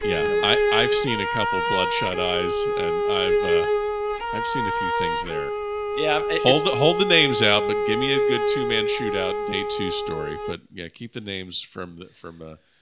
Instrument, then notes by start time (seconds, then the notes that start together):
violin
0.00 G#4
1.06 A#4
2.12 G#4
4.20 A#4
5.28 G#4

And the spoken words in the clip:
Yeah, you know, I, I've seen a couple bloodshot eyes, and I've uh, I've seen a few things there. Yeah, hold the, hold the names out, but give me a good two man shootout day two story. But yeah, keep the names from the, from uh,